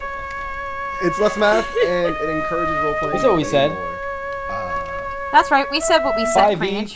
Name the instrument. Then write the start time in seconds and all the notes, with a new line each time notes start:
flute
0.00 C#5
2.03 D#5
3.41 C#5
5.79 E5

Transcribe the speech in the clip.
it's less math and it encourages role playing. That's what we way said. More. Uh, That's right. We said what we said. Five E, Cranage.